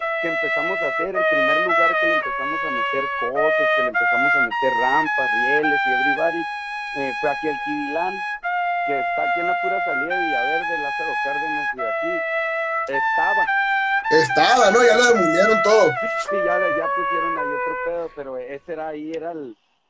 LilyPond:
\new Staff \with { instrumentName = "trumpet" } { \time 4/4 \tempo 4 = 107 e''2 dis''4 e''8 dis''8 | cis''2 dis''4 f''4 | ais''4 gis''4 g''4 gis''4~ | gis''2. f''4~ |
f''2 g''4 gis''4~ | gis''4 e''2 a''4 | g''4 a''8 g''8 fis''4 e''4 | fis''8 e''8 d''4 cis''4 b'4 | }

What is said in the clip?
que empezamos a hacer, el primer lugar que le empezamos a meter cosas, que le empezamos a meter rampas, rieles y everybody, eh, fue aquí el Kidilán, que está aquí en la pura salida de Villaverde, Lázaro Cárdenas y aquí, estaba. Estaba, ¿no? Ya lo demolieron todo. Sí, sí, ya, ya pusieron ahí otro pedo, pero ese era ahí, era el,